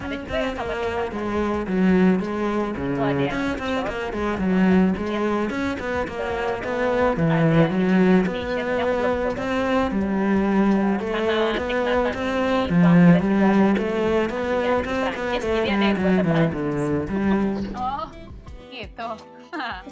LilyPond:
\new Staff \with { instrumentName = "cello" } { \time 4/4 \tempo 4 = 109 cis'8 c'8 ais4 gis4 fis4 | gis4 cis4 cis'8 c'8 ais8 gis8 | fis4 gis4 cis'8 b8 ais4 | b4 e4 fis4 b4~ |
b4 c'4 g2 | a4 b4 c'4 f4 | g4 a4 b4 c'8 b8 | a8 g8 fis8 e8 d4 g4 | }